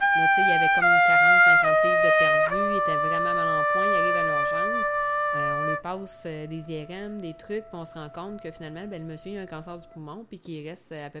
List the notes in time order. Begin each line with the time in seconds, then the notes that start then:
0.00 G5
0.81 F5
1.63 D#5
2.50 D5
5.83 E5